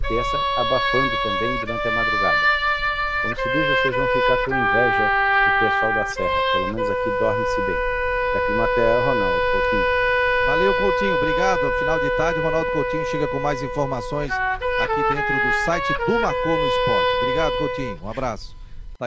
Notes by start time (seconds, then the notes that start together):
0.03 C#5
1.66 D5
3.37 C5
3.91 B4
4.50 G4
6.16 C5
6.76 B4
14.28 F#4
14.60 B4
14.88 A4
15.15 G#4
15.71 C#5
15.98 A#4
16.27 B4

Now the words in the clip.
terça, abafando também durante a madrugada. Como se diz, vocês vão ficar com inveja do pessoal da Serra. Pelo menos aqui dorme-se bem. Da Climatea, Ronaldo Coutinho. Valeu, Coutinho. Obrigado. Final de tarde, Ronaldo Coutinho chega com mais informações aqui dentro do site do Marcou no Esporte. Obrigado, Coutinho. Um abraço. Tá